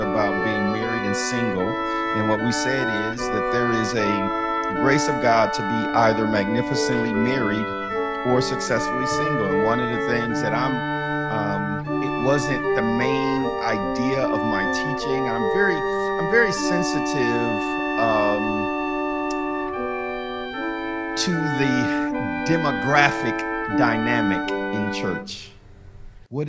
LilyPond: <<
  \new Staff \with { instrumentName = "oboe" } { \time 4/4 \tempo 4 = 76 d''2 e''4 fis''4 | d''4 e''4 fis''2~ | fis''4 e''2 d''4 | e''4 fis''2 a''4 |
ais''2 a''4 ais''4~ | ais''4 a''2.~ | a''4 g''2 fis''4 | g''2 fis''2 | }
  \new Staff \with { instrumentName = "trumpet" } { \time 4/4 a'4 b'4 a'2 | b'4 a'2. | b'2 a'2~ | a'2. d''4~ |
d''8 c''8 d''2.~ | d''1~ | d''2 a'2 | b'4 a'2 b'4 | }
  \new Staff \with { instrumentName = "saxophone" } { \time 4/4 fis'2 e'4 d'8 e'8 | fis'4 e'4 d'2~ | d'2 cis'4 d'4~ | d'8 cis'8 d'2 fis'4 |
g'2 fis'4 g'4~ | g'4 fis'2.~ | fis'2 e'4 d'4~ | d'4 e'4 d'2 | }
  \new Staff \with { instrumentName = "tuba" } { \time 4/4 d'8 cis'8 b4 cis'4 d'8 cis'8 | b4 cis'4 d'4. cis'8 | b8 a8 g4 a8 g8 fis8 d8 | a4 d2 d'4 |
g8 a8 ais8 c'8 d'8 c'8 ais8 a8 | g4 d'2.~ | d'4 b4 cis'4 d'4 | b4 cis'4 d'4 g4 | }
>>